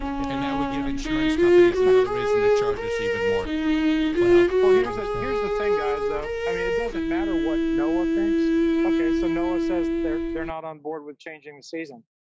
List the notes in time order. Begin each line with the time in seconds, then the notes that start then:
0.00 C#4
1.04 D#4
1.37 F4
1.73 F#4
2.05 G#4
2.77 A#4
3.45 D#4
4.14 F4
4.48 F#4
4.84 G#4
6.23 A#4
6.92 E4